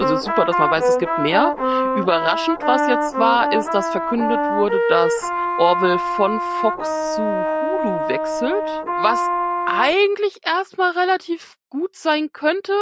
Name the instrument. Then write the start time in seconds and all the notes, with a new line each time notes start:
trombone
0.00 C4
0.27 E4
0.50 F4
0.79 B3
1.04 E4
1.30 D4
1.58 C4
2.07 E4
2.60 D4
3.12 C4
3.39 D4
3.65 E4
4.19 D4
4.67 A#4
5.21 F4
6.79 D#4
8.86 F4